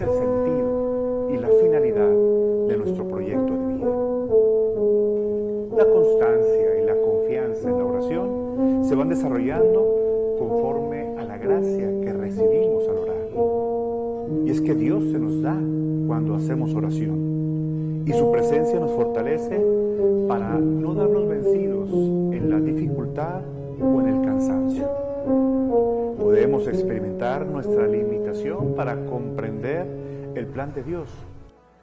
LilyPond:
\new Staff \with { instrumentName = "tuba" } { \time 4/4 \tempo 4 = 63 b4. a8 gis4 fis8 c'8 | b8 a8 gis4 a2 | b4 c'4 a4 ais4 | g4 a4 ais4 dis4~ |
dis2. ais4~ | ais8 gis8 g8 dis8 gis8 g8 f8 dis8 | cis4 c'4 cis'8 c'8 ais8 gis8 | fis4 gis4 cis2 | }